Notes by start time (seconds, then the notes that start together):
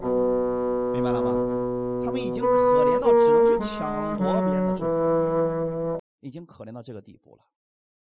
0.00 B2
2.39 B3
3.03 A#3
3.58 G#3
4.18 F#3
4.78 E3